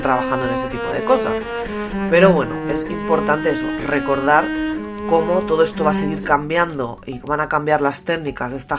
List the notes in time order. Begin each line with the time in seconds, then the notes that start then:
0.00 C4
0.71 A#3
0.94 A3
1.42 A#3
1.66 G#3
1.91 G3
2.12 F3
2.38 D#3
2.87 G#3
3.34 D#4
3.84 C#4
4.30 D#4
4.76 G#3
5.74 G3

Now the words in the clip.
trabajando en ese tipo de cosas. Pero bueno, es importante eso, recordar cómo todo esto va a seguir cambiando y van a cambiar las técnicas de esta